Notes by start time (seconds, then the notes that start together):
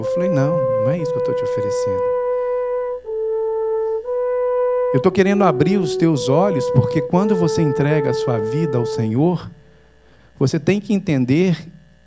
0.00 C5
0.98 B4
3.04 A4
4.04 B4
5.08 F#4
6.12 B4
7.12 A4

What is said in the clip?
Eu falei, não, não é isso que eu estou te oferecendo. Eu estou querendo abrir os teus olhos, porque quando você entrega a sua vida ao Senhor, você tem que entender